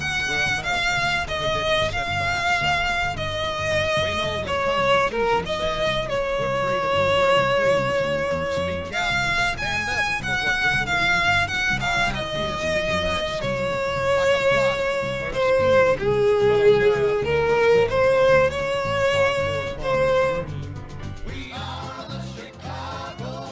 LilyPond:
\new Staff \with { instrumentName = "violin" } { \time 4/4 \tempo 4 = 94 fis''4 f''4 dis''4 f''4~ | f''4 dis''2 cis''4 | ais'8 dis''4 cis''2~ cis''8~ | cis''2 f''4 gis''4 |
fis''4 f''4 fis''8 f''8 dis''4~ | dis''4 cis''2. | c''4 gis'2 ais'4 | c''4 cis''2 c''4 | }